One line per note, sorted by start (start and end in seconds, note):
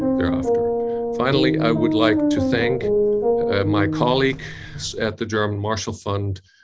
0.00 0.43 C4
0.44 1.30 A#3
1.31 1.74 D#3
1.74 2.16 D#4
2.16 2.36 D4
2.36 2.57 C4
2.58 2.80 A#3
2.81 3.22 G#3
3.22 3.63 A#3
3.63 4.05 D#3